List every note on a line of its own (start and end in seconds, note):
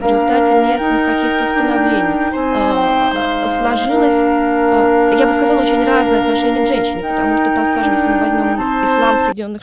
0.00 0.78 A#3
0.00 0.78 D4
0.00 2.31 A#4
0.00 0.77 F5
0.77 1.53 D#4
0.77 3.89 D#4
0.77 2.33 G5
1.53 2.31 D4
2.31 3.12 C4
2.31 3.87 C5
2.31 2.73 G#5
2.75 3.13 G5
3.12 3.88 G#3
3.12 7.01 F5
3.88 7.00 A#3
3.88 7.00 D4
3.88 8.56 A#4
7.00 7.78 D#4
7.00 9.32 D#4
7.00 8.56 G5
7.80 8.57 D4
8.56 9.32 C4
8.56 9.32 C5
8.56 9.32 A5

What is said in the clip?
в результате местных каких-то установлений э, сложилось, э, я бы сказала, очень разное отношение к женщине, потому что там, скажем, если мы возьмем ислам в Соединенных